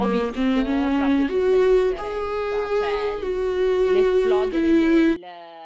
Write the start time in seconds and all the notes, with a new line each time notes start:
0.00 A#3
0.35 C4
0.65 C#4
1.28 F#4
1.97 G#4
3.22 F#4
4.52 E4